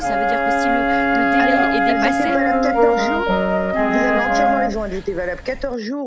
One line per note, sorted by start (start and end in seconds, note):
0.00 2.24 C#3
0.00 3.71 C#4
0.00 2.73 G#4
0.00 3.22 F5
2.24 2.49 C#4
2.49 2.74 C4
2.73 2.96 A#3
2.73 3.73 A#4
2.96 3.21 G#3
3.25 3.77 F#3
3.25 4.23 D#5
3.71 4.24 G#3
3.71 4.21 C4
3.71 4.73 G#4
4.23 4.73 C#3
4.23 4.74 G#3
4.23 4.72 F5